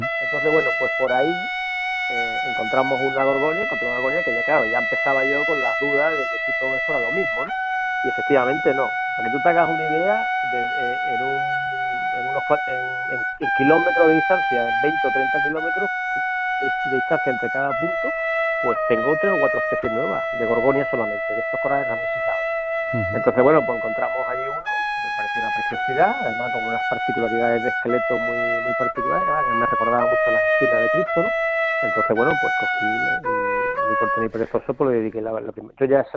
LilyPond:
\new Staff \with { instrumentName = "trumpet" } { \time 4/4 \tempo 4 = 56 e''4 fis''2 e''4~ | e''2. fis''4~ | fis''1~ | fis''8 g''2 fis''4.~ |
fis''8 e''4 dis''4 e''4.~ | e''2. gis''4 | fis''2 e''4 cis''4 | dis''4 e''4 fis''4 b'8 cis''8 | }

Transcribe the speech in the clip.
Entonces, bueno, pues por ahí eh, encontramos una gorgonia, encontré una gorgonia que ya, claro, ya empezaba yo con las dudas de que si todo esto era lo mismo, ¿no? Y efectivamente no. Para que tú te hagas una idea, de, eh, en, un, en, unos, en, en, kilómetros de distancia, en 20 o 30 kilómetros de, distancia entre cada punto, pues tengo tres o cuatro especies nuevas de gorgonia solamente, de estos corales ramificados. Entonces, bueno, pues encontramos allí uno, que me pareció una preciosidad, además con unas particularidades de esqueleto muy muy particulares, que me recordaba mucho las espinas de Cristo, ¿no? Entonces, bueno, pues cogí y mi corte perezoso, pues le dediqué la, Yo ya se